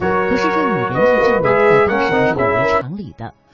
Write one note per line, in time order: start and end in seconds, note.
0.00 0.94 F#3
0.00 1.42 F#4
0.00 0.96 A#4
0.00 0.94 C#5
0.94 1.19 B3
0.94 1.87 B4
0.94 1.41 D#5
1.19 1.41 A#3
1.41 1.88 G#3
1.41 1.90 G#4
1.41 1.88 E5
1.87 2.10 A#3
1.87 2.12 C#4
1.87 2.33 A#4
1.87 2.35 F#5
2.10 2.34 C4
2.10 2.35 D#4
2.33 2.81 C#4
2.33 2.81 E4
2.33 2.57 G#4
2.33 2.81 E5
2.61 2.81 A#4